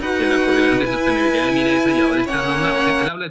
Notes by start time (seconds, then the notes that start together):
0.00 D#4 F#4 B4 F#5
0.84 E4 G#5
2.25 A#3 C#4 C#5 F#5